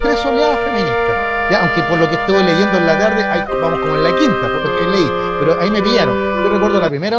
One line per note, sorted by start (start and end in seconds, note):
0.00 1.15 A#3
0.00 2.30 A#4
0.00 3.45 D5
0.00 2.30 F5
1.15 2.30 G#3
2.30 3.46 G3
2.30 3.46 B4
2.30 3.46 G5
3.46 4.62 C4
3.46 4.61 G4
3.46 5.77 C5
3.46 4.60 D#5
4.60 5.77 F3
4.60 5.77 G#4
4.60 6.89 D5
5.77 6.89 G3
5.77 6.33 G4
5.77 6.89 B4
6.33 6.89 F4